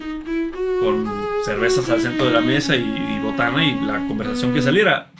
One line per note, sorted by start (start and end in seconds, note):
0.00 0.25 D#4
0.26 0.52 E4
0.53 1.05 F#4
1.05 1.56 G#4
1.56 1.82 F#4
1.85 2.08 E4
2.08 2.61 D#4
2.62 4.20 C#4
4.23 4.76 B3